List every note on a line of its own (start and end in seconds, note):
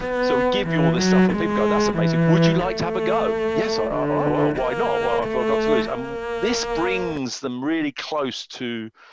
0.00 0.64 B3
0.65 0.97 E3
0.97 1.29 F#3
1.32 1.94 G#3
1.94 2.59 E3
2.62 3.90 A3
3.90 4.56 D3
4.57 5.23 A#3
5.23 5.85 A3
5.85 7.16 A#3